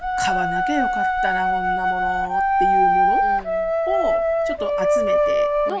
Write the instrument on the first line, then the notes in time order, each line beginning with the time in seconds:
flute
0.00 F#5
2.28 G5
3.44 E5
4.57 D5